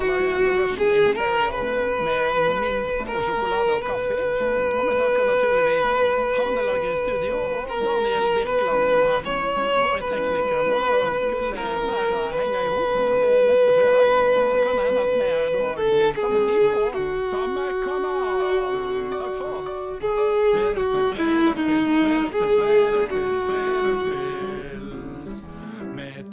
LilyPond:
\new Staff \with { instrumentName = "violin" } { \time 4/4 \tempo 4 = 78 fis'4 gis'8 ais'8 b'2 | ais'4 b'2.~ | b'2 ais'4 b'4 | cis''4 b'2 ais'4 |
b'1~ | b'8 a'8 gis'4 fis'2~ | fis'2 gis'4 fis'8 e'8 | dis'4 gis'4 fis'2 | }